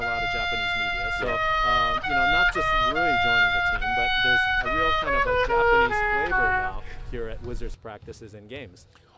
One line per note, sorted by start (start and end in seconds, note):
0.00 1.26 F5
1.26 2.00 D#5
2.03 2.09 F#5
2.09 2.51 F5
2.54 2.94 D#5
2.94 3.78 F5
3.81 4.64 F#5
4.64 5.05 D#5
5.05 5.25 C#5
5.25 5.46 B4
5.48 5.89 A#4
5.89 6.30 G#4
6.30 6.72 F#4